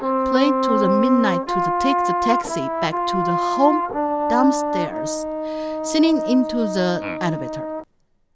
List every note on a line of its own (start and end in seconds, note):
0.00 1.46 C4
1.46 2.45 F4
2.47 2.91 E4
2.91 3.89 F4
3.93 4.90 D4
4.90 7.84 D#4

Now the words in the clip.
play to the midnight to the take the taxi back to the home downstairs. Sitting into the elevator，